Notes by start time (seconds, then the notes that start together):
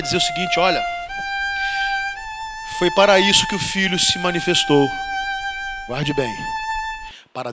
0.00 F5
1.08 G5
2.15 A5
3.83 G5
6.01 A5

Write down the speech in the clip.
dizer o seguinte: olha, foi para isso que o filho se manifestou, guarde bem, para